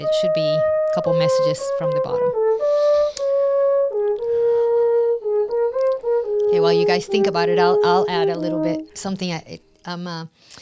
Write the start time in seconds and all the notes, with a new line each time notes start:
0.00 D#5
1.04 C5
1.58 C#5
1.81 C5
2.08 B4
2.33 A4
2.59 D5
3.16 C#5
3.91 G#4
4.18 A#4
5.21 G#4
5.48 A#4
5.72 C5
6.03 A#4
6.23 G#4
7.08 G4
7.32 G#4
8.10 G4
8.34 D#4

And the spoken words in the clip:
It should be a couple messages from the bottom. Okay, while you guys think about it, I'll, I'll add a little bit something. I, I'm uh,